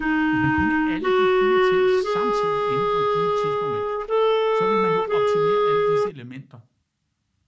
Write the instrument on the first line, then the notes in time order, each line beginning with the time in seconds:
clarinet
0.00 D#4
1.01 F#4
2.02 G#4
4.07 A4
5.07 G#4